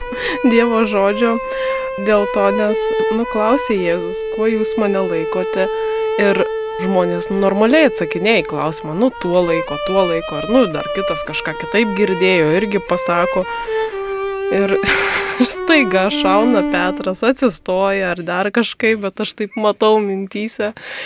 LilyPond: \new Staff \with { instrumentName = "violin" } { \time 4/4 \tempo 4 = 112 b'2 c''2 | b'4 a'4 b'4 a'4~ | a'1~ | a'1~ |
a'4 ais'8 c''8 d''4 dis''4 | d''4 ais'2. | c''4 ais'8 a'8 g'2~ | g'4 fis'4 d'2 | }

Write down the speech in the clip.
Dievo žodžio. Dėl to, nes, nu, klausė Jėzus, kuo jūs mane laikote ir žmonės nu, normaliai atsakinėja į klausimą, nu, tuo laiko, tuo laiko, ar, nu, dar kitas kažką kitaip girdėjo, irgi pasako. Ir staiga šauna Petras, atsistoja ar dar kažkaip, bet aš taip matau mintysę.